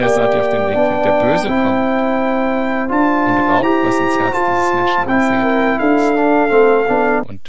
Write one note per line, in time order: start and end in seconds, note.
0.00 0.72 A#3
0.00 0.74 G4
0.00 1.46 D5
0.00 2.89 G5
0.74 1.47 B3
0.74 1.46 D4
1.46 2.90 C4
1.46 2.88 E4
1.46 5.41 C5
2.88 3.59 D4
2.88 3.60 F4
2.88 3.62 A5
3.59 4.31 E4
3.59 4.32 G4
3.59 4.33 A#5
4.32 5.04 F4
4.32 5.06 F4
4.32 5.06 A5
5.06 5.78 C4
5.06 6.15 E4
5.06 5.78 G5
5.41 5.77 A#4
5.78 6.50 D4
5.78 7.23 A4
5.78 7.23 F5
6.15 6.48 D4
6.48 6.86 A3
6.48 6.84 C4
6.87 7.23 B3
6.87 7.23 D4